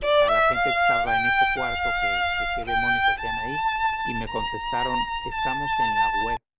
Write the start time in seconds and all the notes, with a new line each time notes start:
0.02 D5
0.28 E5
0.53 F5
1.06 G5
1.57 F5
2.66 G5
3.17 A5
4.26 A#5
5.31 A5